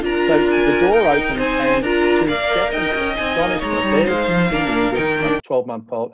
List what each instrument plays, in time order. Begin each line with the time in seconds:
0.00 cello D4, viola F4, violin A#4 A#5
0.50 violin G#5
0.92 cello D#4, viola D#4, violin G5
1.37 cello C4, violin C5 G#5
1.81 cello D4, viola F4, violin A#4 A#5
2.26 cello A#3, viola A#4, violin D5 F5
2.70 cello D#4, violin D#5 G5
2.94 cello C#4
3.15 cello C4, viola D#4, violin G#5
3.39 cello A#3
3.59 cello G#3, violin C#5 A#5
3.83 cello G3
4.05 cello G#3, violin C5 F5
4.28 cello F3
4.51 cello A#3, viola D4, violin A#4
4.94 cello D#3, viola D#4, violin G5
5.20 viola D4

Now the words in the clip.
So the door opened, and to Stephan's astonishment, there's Cindy with a 12 month old.